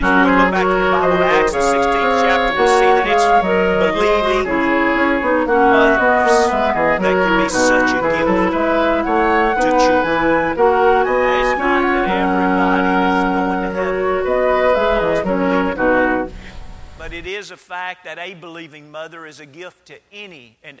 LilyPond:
<<
  \new Staff \with { instrumentName = "flute" } { \time 4/4 \tempo 4 = 118 ais'8 c''8 cis''4 dis''4 f''4~ | f''4 fis''4 f''8. dis''4~ dis''16~ | dis''8. cis''2 fis''8 e''8 dis''16~ | dis''8. e''8 dis''8 cis''4 b'4~ b'16~ |
b'8. e''4 fis''2 gis''16~ | gis''8. fis''4 gis''4. fis''8.~ | fis''2. cis''4 | dis''4 e''8 dis''8 cis''4 b'4 | }
  \new Staff \with { instrumentName = "oboe" } { \time 4/4 fis'8 gis'8 ais'4 c''4 cis''4~ | cis''2.~ cis''8. c''16~ | c''8. gis'2 fis'4~ fis'16~ | fis'8. b'8 gis'8 ais'4 fis'4 gis'16~ |
gis'16 a'8 b'4 cis''4 b'4~ b'16~ | b'8. ais'4 dis''4 cis''4 ais'16~ | ais'1 | b'2 ais'4 fis'4 | }
  \new Staff \with { instrumentName = "clarinet" } { \time 4/4 cis'4 fis'2 gis'4~ | gis'4 fis'4 gis'8. ais'4 gis'16~ | gis'16 fis'8 e'4. dis'8 cis'4 b16~ | b4.~ b16 fis'8 e'8 dis'4 e'16~ |
e'2~ e'8. dis'4 e'16~ | e'8. fis'2 f'4 cis'16~ | cis'2. fis'4~ | fis'4 gis'4 cis'4 dis'4 | }
  \new Staff \with { instrumentName = "bassoon" } { \time 4/4 fis2 f8 dis8 cis4 | c'4 ais4 gis8. fis4 gis16~ | gis8. cis4 cis'8 b8 ais4 b16~ | b16 ais8 gis8 e8 fis4 b,4 e16~ |
e16 fis8 gis4 a4 b4 e16~ | e8. ais4 b4 cis'4 fis16~ | fis1 | b4 gis8 e8 fis4 b,4 | }
>>